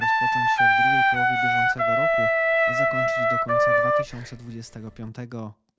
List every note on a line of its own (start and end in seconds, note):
0.00 0.57 A5
0.57 1.15 G5
1.15 1.73 F#5
1.78 3.48 E5
3.48 4.06 D5